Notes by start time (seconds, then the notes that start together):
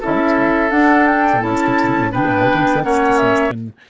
0.00 C#4 E4 A4 E5
0.69 D4 F#5
1.06 G5
1.39 C#4 E4 A5
2.11 B3 D4 B4 G5
2.81 A#3 C#4 C#5 F#5
3.17 E5